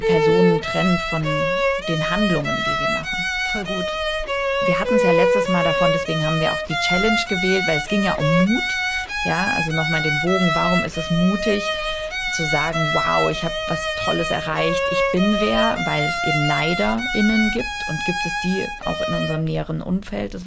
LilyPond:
\new Staff \with { instrumentName = "violin" } { \time 4/4 \tempo 4 = 99 a'4 e''4 cis''4 dis''4 | e''4 fis''4 dis''4 cis''4 | b'4 cis''4 dis''4 f''4 | fis''4 dis''8 cis''8 fis''4 gis''4 |
fis''4 e''4 dis''2 | fis''4 e''4 dis''2 | cis''4 dis''4 f''2 | fis''4 gis''2 dis''4 | }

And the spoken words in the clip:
Personen trennt von den Handlungen, die sie machen. Voll gut. Wir hatten es ja letztes Mal davon, deswegen haben wir auch die Challenge gewählt, weil es ging ja um Mut. Ja, also nochmal den Bogen, warum ist es mutig? zu sagen, wow, ich habe was Tolles erreicht, ich bin wer, weil es eben NeiderInnen gibt und gibt es die auch in unserem näheren Umfeld? Das